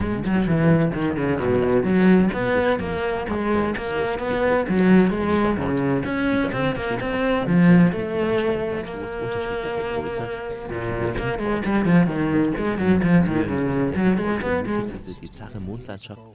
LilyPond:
\new Staff \with { instrumentName = "cello" } { \time 4/4 \tempo 4 = 129 gis8 fis8 e4 dis8 cis8 b,4 | fis4 b4 ais4 gis4 | ais4 b4 fis4 gis4 | cis4 cis'4 c'8 ais8 c'4 |
f4 a2 ais4~ | ais2. ais,4 | ais8 gis8 g8 f8 dis4 gis8 fis8 | f8 dis8 cis4 fis8 gis8 b8 gis8 | }